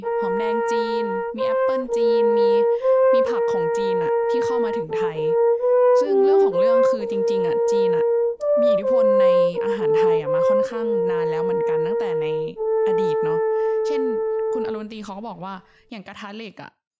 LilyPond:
\new Staff \with { instrumentName = "horn" } { \time 4/4 \tempo 4 = 129 ais'2. c''4 | ais'2 c''4 ais'4~ | ais'2~ ais'8 a'8 ais'4 | b'4 g'4 c''4 ais'4~ |
ais'2 d''4 c''4~ | c''8 ais'8 a'4 c''4 ais'4~ | ais'2. a'4~ | a'1 | }